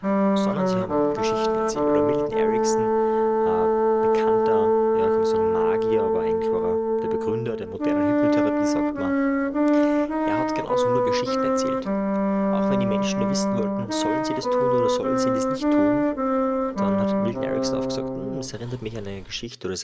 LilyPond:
\new Staff \with { instrumentName = "bassoon" } { \time 4/4 \tempo 4 = 104 g4 fis8 d8 a4 d4 | a1~ | a1~ | a4. d'2 cis'8~ |
cis'8 d'4 dis'4 b4 c'8~ | c'8 g2.~ g8 | dis'4 b4 c'4 d'4 | c'4 g4 c2 | }